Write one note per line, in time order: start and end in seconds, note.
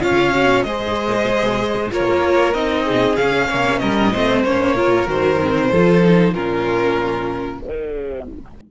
0.00 0.64 C#4
0.00 0.32 F4
0.00 0.65 C#5
0.00 0.62 F5
0.32 0.63 F#4
0.62 1.90 G#3
0.62 1.90 G#4
0.62 1.91 C5
0.62 1.89 D#5
1.90 2.54 A#3
1.90 2.53 F4
1.90 2.84 A#4
1.90 2.53 C#5
2.53 3.17 C4
2.53 3.17 D#4
2.53 3.16 D#5
2.84 3.47 G#4
3.16 3.49 C#4
3.16 4.14 C#4
3.16 3.78 F5
3.47 3.81 A#3
3.47 3.79 C#5
3.78 4.14 G3
3.78 4.12 A#4
3.78 4.42 D#5
4.12 4.44 A3
4.12 4.45 C4
4.12 4.75 C5
4.44 5.07 A#3
4.44 4.75 C#4
4.44 5.07 C#5
4.75 5.06 F4
4.75 5.71 A#4
5.06 5.70 D#3
5.06 5.37 F#4
5.06 6.33 C5
5.40 5.72 C4
5.71 6.34 F3
5.71 6.02 F4
5.71 6.33 A4
6.02 6.33 D#4
6.33 7.60 A#2
6.33 7.61 C#4
6.33 7.60 F4
6.33 7.60 A#4